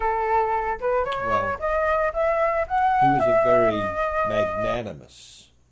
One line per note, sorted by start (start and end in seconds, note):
0.00 0.79 A4
0.80 1.04 B4
1.04 1.57 C#5
1.59 2.12 D#5
2.13 2.66 E5
2.67 3.19 F#5
3.19 3.70 E5
3.70 4.76 D#5